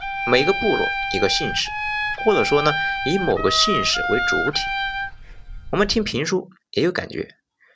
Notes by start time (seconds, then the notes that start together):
0.00 G5
1.64 G#5
2.18 G5
3.35 D#5
3.92 F5
4.52 G5